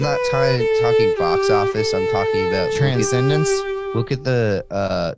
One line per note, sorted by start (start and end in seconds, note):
0.00 0.58 B4
0.58 1.16 A4
1.16 1.74 G4
1.76 2.92 A4
2.93 4.09 G4